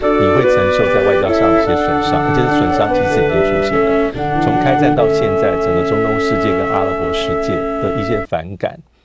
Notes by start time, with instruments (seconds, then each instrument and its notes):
0.00 tuba D4, viola F#4, clarinet A4, flute D5
0.42 tuba B3, clarinet B4
0.85 viola G4
1.23 tuba C#4, viola E4, clarinet A4, flute E5
1.65 tuba D4, viola D4, flute F#5
2.04 tuba D3
2.48 tuba D4
2.69 tuba C#4
2.88 tuba B3, clarinet B4
3.10 tuba A3
3.28 tuba G3, flute E5
3.69 tuba A3, viola C#4, clarinet A4
4.14 tuba D3, viola D4, flute F#5
4.34 tuba E3
4.53 tuba F#3
4.76 tuba D3
4.95 tuba A3, viola C#4, flute E5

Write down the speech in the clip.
你会承受在外交上的一些损伤，而且是损伤其实已经出现了。从开战到现在，整个中东世界跟阿拉伯世界的一些反感。